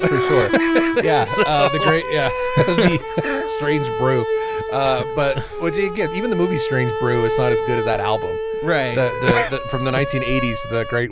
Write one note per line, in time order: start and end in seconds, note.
0.00 0.48 F#4
0.48 0.98 E4
1.02 1.26 A4
1.26 1.51 B4
1.52 1.99 C#5
1.99 2.99 B4
3.01 5.48 A4
5.48 5.98 G#4
5.98 8.97 A4
8.97 9.47 B4
9.50 11.00 C#5